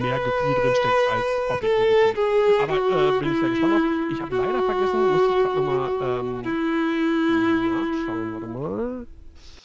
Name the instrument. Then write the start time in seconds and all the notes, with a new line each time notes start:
violin
0.00 B4
1.61 A4
2.15 G#4
2.69 F#4
3.23 E4
4.30 F#4
6.43 E4